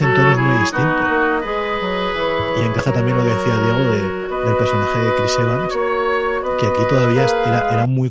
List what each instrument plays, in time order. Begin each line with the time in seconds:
0.00 bassoon F#3, clarinet F#4, oboe A4, flute C#5
0.35 clarinet E4, oboe G#4
0.71 bassoon B3, clarinet D#4, oboe F#4, flute D#5
1.08 bassoon A#3
1.40 bassoon G#3, clarinet G#4, oboe B4
1.80 bassoon F#3
2.13 bassoon E3, flute C#5
2.84 bassoon F#3, clarinet F#4, oboe A#4
4.28 bassoon B3, oboe B4, flute D#5
5.69 bassoon A#3, oboe C#5, flute C#5
6.42 bassoon B3, oboe B4, flute D#5
7.12 bassoon A#3, clarinet G#4, flute F5
7.49 bassoon G#3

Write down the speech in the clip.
en tonos muy distintos. Y encaja también lo que decía Diego de, del personaje de Chris Evans, que aquí todavía era, era muy